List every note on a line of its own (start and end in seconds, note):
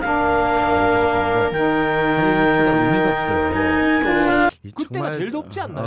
0.00 1.51 A#3
0.00 1.53 D4
0.00 4.49 A#4
0.00 1.50 F5
1.51 3.51 D#3
1.51 4.03 D#4
1.51 3.52 G5
3.52 4.02 D#4
3.52 4.26 G#5
4.03 4.49 D4
4.03 4.49 F4
4.26 4.49 F5